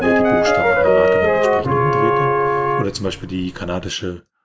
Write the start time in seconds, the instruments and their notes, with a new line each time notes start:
0.00 tuba C4, trombone G#4, horn D#5, trumpet G#5
0.23 trumpet F#5
0.43 tuba C#4, trumpet F5
0.62 trombone A#4, horn C#5
0.75 trombone B4
0.84 tuba F#3, trombone A#4, trumpet D#5
1.20 tuba G#3, trombone G#4, horn C5
1.43 trombone F#4
1.64 tuba C#3, trombone F4, horn G#4, trumpet C#5